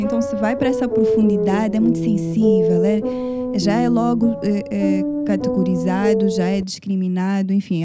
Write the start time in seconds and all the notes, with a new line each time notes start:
0.01 C#4
0.60 B3
0.89 A3
1.21 G#3
1.50 F#3
1.79 E3
2.40 A3
3.02 B3
3.61 E3
4.20 C#4
4.80 D4
5.40 B3
6.00 A3